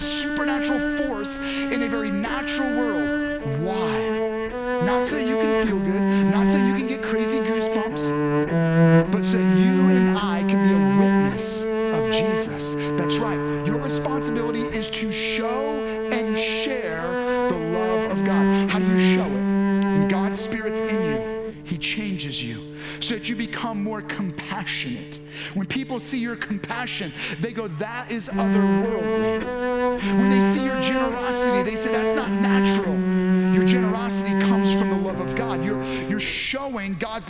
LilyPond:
\new Staff \with { instrumentName = "cello" } { \time 4/4 \tempo 4 = 53 d'4 cis'4 d'4 a4 | b8 a8 g4 a4 d8 e8 | fis4 g4 a4 d4~ | d4 a2 b8 a8 |
g8 fis8 g4 a4 d4~ | d1~ | d4 g8 a8 b8 g8 c'8 b8 | a8 g8 fis4 g4 c4 | }